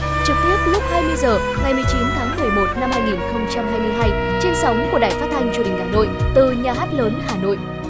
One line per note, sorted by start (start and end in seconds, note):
0.00 0.78 D5
0.78 1.18 C5
1.18 1.57 B4
1.58 2.36 E5
2.36 2.75 D5
2.75 3.14 C5
3.16 6.32 A#4